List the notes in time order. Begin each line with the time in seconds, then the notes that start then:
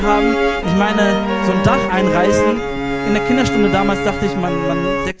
0.00 C#4 G#4 F5
0.62 G3 A#3 A#4 D#5
1.27 C#5
1.91 G#3 D#4 G#4 C5
2.55 C#3 C#4 F5
4.46 C#5